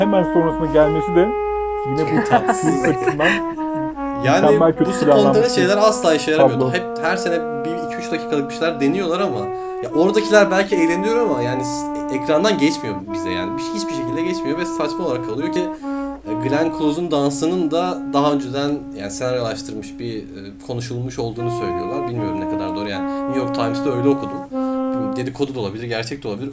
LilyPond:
\new Staff \with { instrumentName = "saxophone" } { \time 4/4 \tempo 4 = 76 dis'4 gis'2 fis'4 | e'8 dis'8 cis'4 b2 | ais2.~ ais8 fis'8~ | fis'8 e'4 d'2~ d'8~ |
d'8 e'2. dis'8 | cis'8 dis'4 cis'2~ cis'8~ | cis'2. f'4 | dis'4 cis'2 c'4 | }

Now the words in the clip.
hemen sonrasında gelmesi de yine bu Tatsız. açısından Yani bu spontane planlanmış şeyler asla işe yaramıyordu. tablo. Hep her sene bir 2-3 dakikalık bir şeyler deniyorlar ama ya oradakiler belki eğleniyor ama yani ekrandan geçmiyor bize yani. Bir- Hiçbir şekilde geçmiyor ve saçma olarak kalıyor ki e, Glenn Close'un dansının da daha önceden yani senaryolaştırmış bir e, konuşulmuş olduğunu söylüyorlar. Bilmiyorum ne kadar doğru yani. New York Times'ta öyle okudum. Bilmiyorum, Dedikodu da olabilir, gerçek de olabilir.